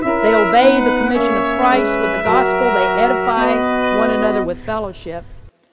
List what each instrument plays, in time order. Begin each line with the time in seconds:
0.00 tuba C#4, saxophone E4, oboe A#4, trumpet E5
0.55 tuba B3, saxophone D#4, oboe B4, trumpet F#5
1.10 tuba A#3, saxophone C#4, oboe C#5, trumpet E5
1.69 tuba G#3, oboe B4
2.24 tuba F#3, saxophone F#4, oboe A#4
3.35 tuba B3, oboe B4, trumpet D#5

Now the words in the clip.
they obey the commission of Christ with the gospel. They edify one another with fellowship.